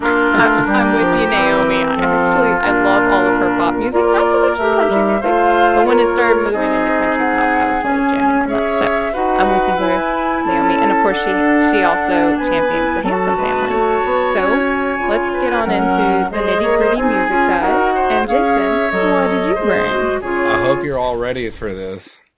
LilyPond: <<
  \new Staff \with { instrumentName = "flute" } { \time 4/4 \tempo 4 = 92 ais'2. a'4 | ais'2 d''4 e''4 | f''4 cis''4 dis''4 fis''4 | gis''4 e''4 fis''4 gis''4 |
a''4 fis''2 gis''4 | a''2 gis''2 | fis''4 dis''4 gis''4 fis''4 | f''8 e''8 dis''2 cis''4 | }
  \new Staff \with { instrumentName = "oboe" } { \time 4/4 f'4 g'2 f'4~ | f'2 ais'2 | c''4 ais'4 gis'2~ | gis'4 cis''4 b'2 |
a'2. b'4 | a'8 b'8 cis''2~ cis''8 b'8 | ais'4 c''8 cis''16 c''16 gis'4 ais'8 c''8 | cis''2 c''4 gis'4 | }
  \new Staff \with { instrumentName = "clarinet" } { \time 4/4 d'2 c'2 | d'2 f'4 g'4 | f'2 dis'2 | cis'4 gis'4 fis'4 e'4~ |
e'4 d'2~ d'8 e'8 | fis'2. f'4 | cis'4 gis'4 dis'8 f'8 fis'4 | gis'4 a'4 gis'8 fis'8 f'4 | }
  \new Staff \with { instrumentName = "bassoon" } { \time 4/4 ais8 a8 g8 f8 e4 f4 | ais,2 ais4 a8 g8 | a4 ais4 c'2 | cis'2 dis'4 e'4 |
cis'4 d'2 b4 | fis8 gis8 a8 b8 cis'4 cis4 | fis4 gis8 ais8 c'8 cis'8 dis'4 | cis'4 fis4 gis4 cis4 | }
>>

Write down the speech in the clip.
I, I'm with you, Naomi. I actually I love all of her pop music, not so much the country music, but when it started moving into country pop, I was totally jamming on that. So I'm with you there, Naomi, and of course she she also champions the Handsome Family. So let's get on into the nitty gritty music side. And Jason, what did you bring? I hope you're all ready for this